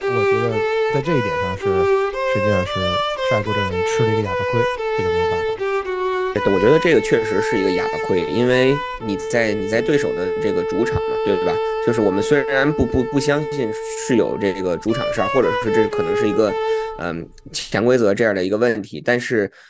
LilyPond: \new Staff \with { instrumentName = "violin" } { \time 4/4 \tempo 4 = 113 g'4 a'4 b'4 g'4 | c''4 d''4 c''8 b'8 a'4 | b'4 a'4. g'8 fis'4 | b'4 a'2. |
b'4 a'2.~ | a'1~ | a'1 | d''8 cis''8 b'8 a'8 gis'4 a'4 | }